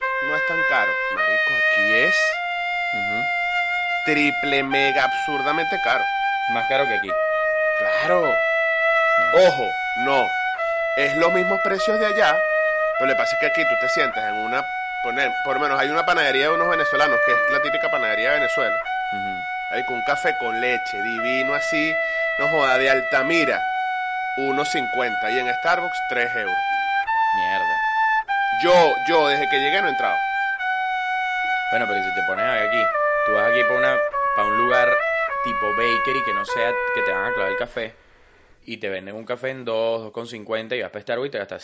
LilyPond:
\new Staff \with { instrumentName = "trumpet" } { \time 4/4 \tempo 4 = 51 c''4 dis''4 f''2 | g''2 dis''4 e''4 | fis''4 e''4 dis''4 e''4 | fis''2 d''4 e''4 |
fis''2 e''2 | fis''2~ fis''8 g''8 a''4 | g''2 fis''4. e''8 | d''4 cis''8 d''16 e''16 cis''4 b'4 | }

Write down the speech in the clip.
no es tan caro. Marico, aquí es triple, mega, absurdamente caro. Más caro que aquí. Claro. Mierda. Ojo, no. Es los mismos precios de allá, pero lo que pasa es que aquí tú te sientas en una, poner, por lo menos hay una panadería de unos venezolanos, que es la típica panadería de Venezuela, Ujú. ahí con un café con leche, divino así, no joda, de Altamira, 1.50, y en Starbucks 3 euros. Mierda. Yo, yo, desde que llegué no he entrado. Bueno, pero si te pones aquí, tú vas aquí para una para un lugar tipo bakery que no sea que te van a clavar el café y te venden un café en 2, 2,50 y vas para Starbucks y te gastas